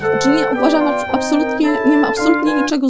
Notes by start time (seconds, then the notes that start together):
0.00 A3 A4 C5 F#5
0.52 B3 G4 D5 G5
0.79 F4
1.08 C4 D#4 C5
1.37 A#4
1.59 C#4 E4 A4 A5
2.16 D4 F4 F5
2.43 B4 G#5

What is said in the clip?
Znaczy nie uważam abs- absolutnie, nie ma absolutnie niczego